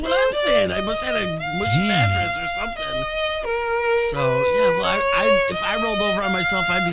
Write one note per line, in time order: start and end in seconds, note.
0.05 0.33 C5
0.33 0.67 D5
0.71 1.39 D#5
1.39 2.76 F5
2.76 3.44 D#5
3.44 4.13 A#4
4.15 4.83 B4
4.83 5.51 C#5
5.51 6.20 D#5
6.22 6.91 F5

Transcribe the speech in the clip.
what I'm saying. I must have had a mushy Damn. mattress or something. So yeah, well I, I if I rolled over on myself, I'd be